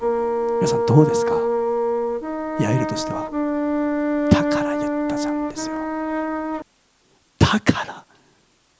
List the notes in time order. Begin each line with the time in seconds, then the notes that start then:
0.00 A#3
2.20 D#4
3.31 D4
5.56 D#4